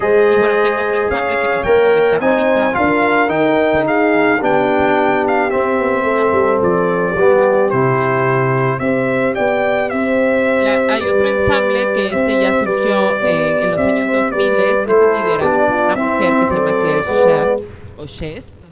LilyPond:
<<
  \new Staff \with { instrumentName = "trumpet" } { \time 4/4 \tempo 4 = 109 dis''2 f''4 g''4 | gis''4 f''4 g''4 f''4 | g''4. f''8 e''2 | d''2 c''2 |
e''4 g''4 e''2 | d''2 e''4 d''4~ | d''4 e''4 d''4 c''4 | d''4 e''4 d''2 | }
  \new Staff \with { instrumentName = "horn" } { \time 4/4 c''2 cis''2 | c''4 ais'2 gis'4 | g'2. a'4~ | a'4 g'2. |
c''4 d''4 c''2 | b'2 c''4 b'4 | d''4. c''8 b'4 a'4 | g'8 f'8 e'4 a'4 b'4 | }
  \new Staff \with { instrumentName = "trombone" } { \time 4/4 gis'2. ais'4 | dis'4 f'4 dis'2 | d'2 c'2~ | c'4 b4 e'2 |
g'1~ | g'1~ | g'2. e'4 | d'4 c'2 b4 | }
  \new Staff \with { instrumentName = "tuba" } { \time 4/4 gis2 cis'4 ais4 | c'4 d'4 dis'2 | b2 c'8 b8 a8 g8 | f4 g4 c2 |
c'4 b4 c'2 | g2 c'4 g4 | b4 c'4 g4 a4 | b4 c'4 fis4 gis4 | }
>>